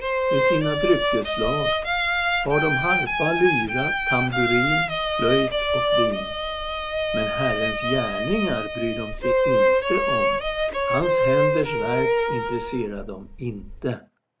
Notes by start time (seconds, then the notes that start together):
0.00 C5
0.61 D5
1.24 D#5
1.84 F5
2.50 G5
3.06 G#5
3.68 G5
4.31 F5
4.88 D#5
5.51 D5
6.12 D#5
9.22 C5
9.82 C#5
10.40 D#5
10.73 C#5
11.02 C5
11.63 A#4